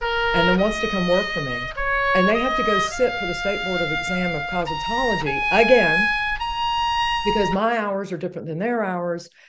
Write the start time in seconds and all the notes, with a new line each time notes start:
0.01 A#4
0.57 D#5
1.76 C#5
2.33 D#5
2.90 F5
4.65 A#5
5.26 G#5
6.39 A#5